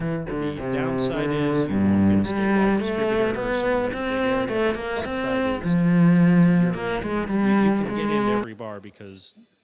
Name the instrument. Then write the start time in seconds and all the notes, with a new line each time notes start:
cello
0.00 E3
0.30 D3
0.58 C3
1.13 D3
1.69 G2
2.24 G3
2.80 A3
3.34 B3
3.93 C4
4.48 A3
4.75 A#3
5.04 C4
5.63 F3
6.73 A#3
7.02 G#3
7.27 G3
7.89 G#3